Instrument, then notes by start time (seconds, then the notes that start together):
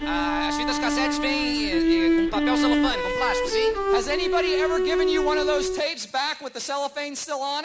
viola
0.00 D4
1.71 E4
2.34 D4
2.90 B4
3.50 A4
3.74 G4
4.08 F#4